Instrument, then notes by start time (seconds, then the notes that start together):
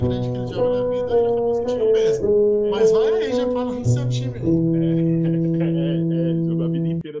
tuba
0.00 B2
0.57 B3
1.09 A#3
1.64 B3
1.78 A3
2.22 G#3
2.76 A3
3.29 B3
3.84 B2
4.43 E3